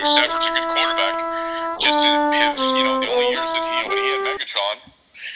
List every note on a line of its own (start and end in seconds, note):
0.00 0.26 D4
0.26 1.80 E4
1.84 2.56 D4
2.56 3.07 C4
3.08 3.34 B3
3.34 3.85 E4
3.88 4.37 G4